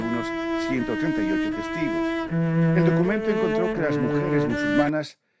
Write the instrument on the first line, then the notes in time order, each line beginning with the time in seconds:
cello
0.00 E4
0.78 D#4
1.52 E4
2.30 E3
3.03 A3
3.75 D3
4.50 D4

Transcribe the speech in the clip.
unos 138 testigos. El documento encontró que las mujeres musulmanas